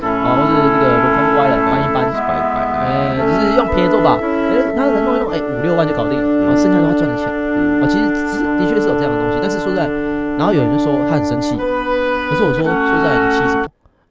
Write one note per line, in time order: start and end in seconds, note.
0.00 1.04 A2
0.00 2.11 C#4
0.00 3.15 E4
0.00 2.12 A4
1.04 2.10 A3
2.11 3.16 G#3
2.11 3.15 B3
2.11 5.26 E5
3.15 3.66 A3
3.15 3.68 C#4
3.15 11.57 A4
3.66 4.18 B3
3.66 4.18 D4
4.18 4.73 C#4
4.18 4.71 E4
4.72 5.25 A3
4.72 5.25 C#4
5.25 8.41 D4
5.25 12.62 D4
5.25 13.67 F#5
8.43 10.52 D3
10.52 11.57 D4
11.57 12.62 B3
11.57 12.62 B4
12.62 13.67 A3
12.62 13.67 C#4
12.62 13.67 F#4